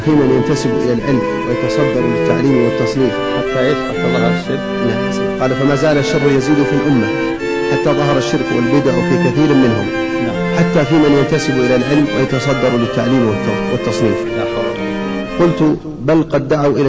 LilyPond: <<
  \new Staff \with { instrumentName = "violin" } { \time 4/4 \tempo 4 = 122 a'2 b'4 c''4 | b'4 c''4 d''4 e''4 | f''4 d''2 e''4 | fis''4 g''2 a''4 |
g''2 a''4 g''4~ | g''4 f''2 g''4 | gis''8 g''8 f''4 dis''2~ | dis''4 d''4 dis''2 | }
  \new Staff \with { instrumentName = "violin" } { \time 4/4 e'2 b'4. a'8 | gis'4 a'4 g'2 | a'4 g'2. | a'4 g'4 ais'4 a'4 |
d''4 c''2 d''4 | c''2 d''4 dis''4~ | dis''8 c''8 d''4. c''8 ais'4 | c''4 ais'2 c''4 | }
  \new Staff \with { instrumentName = "viola" } { \time 4/4 c'2 e'2~ | e'2 d'4 c'4~ | c'4 b2 c'4~ | c'4 d'4 e'4 f'4~ |
f'4 e'4 f'2 | e'4 a'4 ais'2 | dis'4 ais'8 gis'8 g'2 | f'2 dis'8 cis'8 c'4 | }
  \new Staff \with { instrumentName = "cello" } { \time 4/4 a,4 a4 gis4 a4 | e4 a4 b4 c'4 | f4 g2 c'8 ais8 | a4 b4 c'4 cis'4 |
ais4 c'4 f4 ais4 | c'4 f4 ais4 dis'4 | c'8 gis8 ais4 c'4 g4 | a4 ais8 gis8 g4 a4 | }
>>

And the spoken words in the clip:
في من ينتسب إلى العلم ويتصدر للتعليم والتصنيف. حتى إيش؟ حتى ظهر الشرك؟ نعم. قال فما زال الشر يزيد في الأمة. حتى ظهر الشرك والبدع في كثير منهم. نعم. حتى في من ينتسب إلى العلم ويتصدر للتعليم والتص- والتصنيف. لا حول ولا قوة قلت بل قد دعوا إلى